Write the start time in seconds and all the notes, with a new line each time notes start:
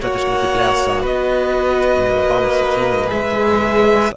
0.00 A#3 F#4 C#5 F#5
1.01 B3 B4 D#5
2.06 A#3
3.06 G#4 E5
3.12 G#3